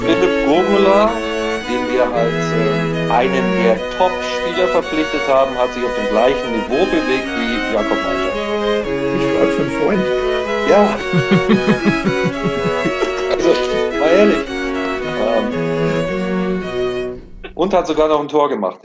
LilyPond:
<<
  \new Staff \with { instrumentName = "violin" } { \time 4/4 \tempo 4 = 112 cis''4 e''4 fis''2 | e''4. dis''8 cis''4 dis''4~ | dis''8 e''8 fis''4 dis''2~ | dis''8 gis''4 fis''4 e''4 dis''8~ |
dis''8 cis''2 dis''4 e''8~ | e''8 fis''4 gis''4 fis''8 e''4~ | e''4 dis''4 e''4 fis''8 e''8 | dis''4 cis''2 dis''4 | }
  \new Staff \with { instrumentName = "violin" } { \time 4/4 a'4 b'4 cis''4 b'8 fis'8 | gis'2 ais'4 b'4~ | b'4 cis''4 b'2 | ais'8 dis''2 cis''4. |
c''8 gis'4. ais'8 b'4.~ | b'8 cis''4 dis''8 e''8 b'8 cis''4~ | cis''4 b'8 a'8 gis'4 fis'4~ | fis'4 gis'4 fis'2 | }
  \new Staff \with { instrumentName = "viola" } { \time 4/4 e'2. dis'4 | b2 fis'2~ | fis'1~ | fis'8 dis'4 cis'8 dis'8 e'8 fis'8 gis'8~ |
gis'8 e'2 fis'4 gis'8~ | gis'8 fis'4. e'8 fis'8 gis'4 | fis'2 e'4 cis'4 | b2 ais4 fis4 | }
  \new Staff \with { instrumentName = "cello" } { \time 4/4 cis'4 gis4 a4 b4 | e2 fis4 b4~ | b4 ais4 b2~ | b8 c'4 ais8 c'8 cis'4 gis8~ |
gis8 cis4 cis'4 b8 a8 gis8~ | gis8 ais4 b8 cis'4. b8 | ais4 b4 cis'4 ais4 | b4 e4 fis4 b,4 | }
>>